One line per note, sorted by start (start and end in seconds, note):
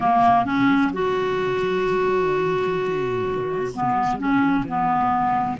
0.00 0.45 A#3
0.45 0.91 C#4
0.93 3.72 F#4
3.73 4.18 B3
4.18 4.64 C#4
4.67 5.57 B3